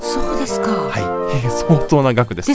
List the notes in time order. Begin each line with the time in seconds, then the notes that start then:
0.00 A#3 D4 F4 D5
0.24 A3 C4
0.45 G3 A#3 G4 E5
0.95 F3 C4 A4 F5
1.17 D#5
1.41 A#3 D4 F4 D5
1.64 D#4 G4